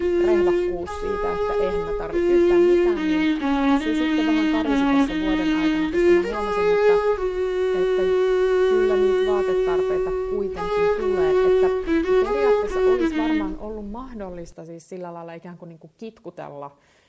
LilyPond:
\new Staff \with { instrumentName = "viola" } { \time 4/4 \tempo 4 = 142 f'2 gis'2~ | gis'4 f'2 dis'4 | cis'4 dis'2 cis'4 | dis'2 f'8. ais'16 gis'4~ |
gis'4 fis'2.~ | fis'1~ | fis'4 gis'4 fis'2 | e'8 fis'8 gis'4 fis'8. e'16 dis'4 | }